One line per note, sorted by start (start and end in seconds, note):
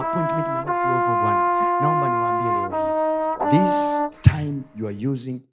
0.00 0.66 E4
0.66 2.70 F4
2.70 3.38 D#4
3.43 4.11 D4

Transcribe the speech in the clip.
appointment mmeamua kutulia uwepo wa bwana. Naomba niwaambie leo hii this time you are using